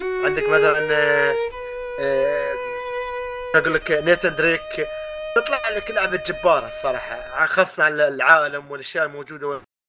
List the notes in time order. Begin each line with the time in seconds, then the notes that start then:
0.00 F#4
0.37 G#4
0.74 A#4
1.50 B4
3.81 D#5